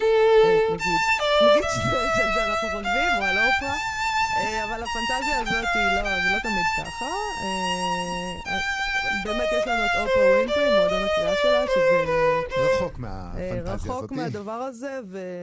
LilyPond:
\new Staff \with { instrumentName = "violin" } { \time 4/4 \tempo 4 = 149 a'2 a''4 d''4 | e''2. f''4 | g''4 a''2. | ais''4 a''8 g''8 f''4 g''4 |
a''4 ais''2.~ | ais''4 g''2 dis''4 | f''4 c''4 d''4 dis''4 | d''4 c''4 b'4 c''4 | }